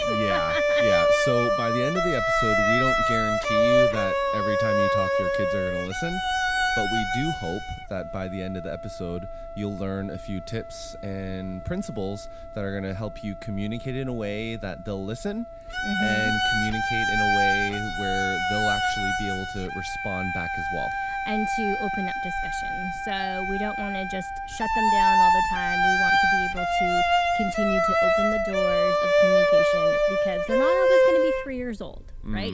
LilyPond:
\new Staff \with { instrumentName = "violin" } { \time 4/4 \tempo 4 = 61 d''2 e''4. d''8 | cis''2 fis''2 | e''1~ | e''1 |
fis''4 g''4 fis''2 | g''1~ | g''4 a''4 g''4 f''4 | e''4 d''2 c''4 | }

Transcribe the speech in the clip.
yeah, yeah. So by the end of the episode, we don't guarantee you that every time you talk, your kids are going to listen. But we do hope that by the end of the episode, you'll learn a few tips and principles that are going to help you communicate in a way that they'll listen and communicate in a way where they'll actually be able to respond back as well. and to open up discussion. So we don't want to just shut them down all the time. We want to be able to continue to open the doors of communication because they're not always going to be three years old, right?